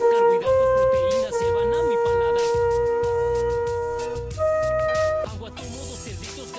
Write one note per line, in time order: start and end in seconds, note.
0.00 0.44 A#4
0.44 1.31 C5
1.31 4.37 A#4
4.37 5.24 D#5